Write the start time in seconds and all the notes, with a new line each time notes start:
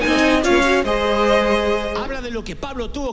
0.00 C4 D#4 D#5 G#5
0.43 C#4 F4 C#5 F5
0.64 F#4
0.83 G#3 G#4 C5 D#5